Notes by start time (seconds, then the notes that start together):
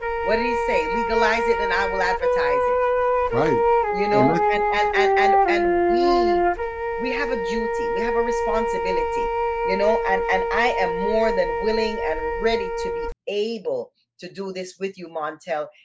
0.00 A#4
2.20 B4
3.30 A#4
3.83 G#4
4.93 G4
5.44 F4
6.57 A#4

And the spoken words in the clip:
What did he say? Legalize it and I will advertise it. Right. You know, and and and and and we we have a duty, we have a responsibility, you know, and and I am more than willing and ready to be able to do this with you, Montel,